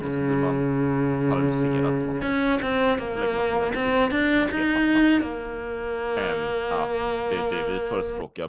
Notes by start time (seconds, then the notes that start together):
0.00 C#3
2.22 C#4
2.61 C4
2.98 A#3
3.74 C4
4.10 D4
4.51 D#4
5.21 A#3